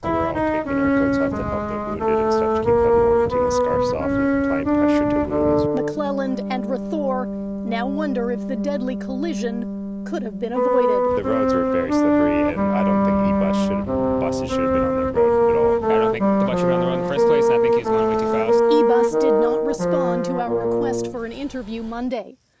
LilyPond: \new Staff \with { instrumentName = "bassoon" } { \time 4/4 \tempo 4 = 91 e'8 dis'8 cis'4 gis4 a4 | ais4 b4 cis'4 d'4 | d4 g2.~ | g1 |
b4 c'4 d'4 g4~ | g4 c4 c'4 ais4 | a8 g8 f4 ais4 a4 | ais4 dis4 f4 ais,4 | }